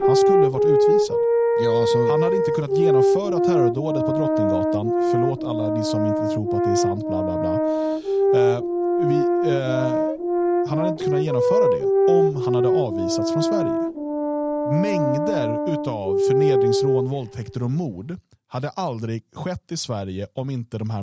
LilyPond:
\new Staff \with { instrumentName = "horn" } { \time 4/4 \tempo 4 = 112 g'4 gis'4 ais'2~ | ais'4 g'4 f'4 dis'4~ | dis'4 f'4 dis'2 | f'4 dis'2 g'4 |
f'2 dis'4 f'4 | dis'8 fis'8 b'4 g'4 fis'4 | e'2 d'2~ | d'2 g'2 | }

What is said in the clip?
Han skulle varit utvisad. Ja, alltså... Han hade inte kunnat genomföra terrordådet på Drottninggatan. Förlåt alla ni som inte tror på att det är sant, bla bla bla. Uh, vi, uh, han hade inte kunnat genomföra det om han hade avvisats från Sverige. Mängder utav förnedringsrån, våldtäkter och mord hade aldrig skett i Sverige om inte de här